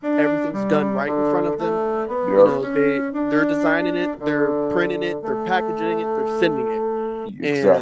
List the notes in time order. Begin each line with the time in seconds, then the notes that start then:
0.02 D4
0.52 G3
1.05 D3
1.57 A3
2.07 B3
2.61 C#4
3.13 D4
4.19 D3
5.22 A3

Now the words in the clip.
Everything's done right in front of them. Yeah. You know, they they're designing it, they're printing it, they're packaging it, they're sending it. exactly.